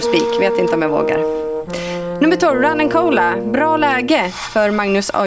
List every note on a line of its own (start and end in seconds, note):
0.00 0.80 A#3
0.80 1.63 D#3
1.65 2.46 F3
2.46 4.12 A#2